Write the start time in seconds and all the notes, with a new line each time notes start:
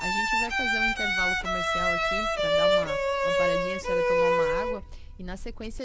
0.00 A5
0.50 G5
0.95 F#5
1.45 E5
2.36 D5
2.86 C#5
3.84 B4